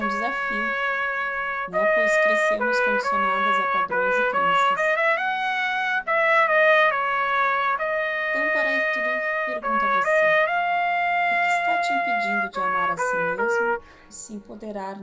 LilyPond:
\new Staff \with { instrumentName = "trumpet" } { \time 4/4 \tempo 4 = 139 cis''1 | dis''2 b'4 cis''4~ | cis''4 b'4 cis''4 dis''8 e''8 | fis''2 e''4 dis''4 |
cis''2 dis''2~ | dis''2~ dis''16 cis''4 dis''8.~ | dis''16 f''2.~ f''8.~ | f''4 cis''4 b'4 ais'4 | }